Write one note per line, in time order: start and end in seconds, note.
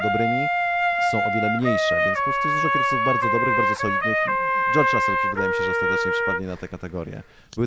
0.00 1.61 F5
1.64 2.15 D#5
2.15 3.21 C#5
3.21 3.75 C5
3.78 4.01 C#5
4.01 4.27 D#5
4.27 5.34 C5
5.36 6.43 A#4